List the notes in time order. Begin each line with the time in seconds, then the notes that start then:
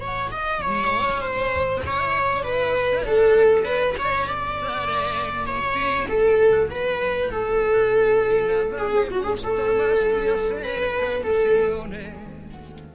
0.00 C#5
0.31 D#5
0.61 C#5
1.20 C5
1.85 C#5
2.43 B4
3.06 A4
3.64 B4
3.98 C#5
4.27 D5
5.46 C#5
6.08 A4
6.70 B4
7.31 A4
8.77 G#4
9.11 F#4
9.23 G#4
9.43 A4
10.63 B4
11.23 A4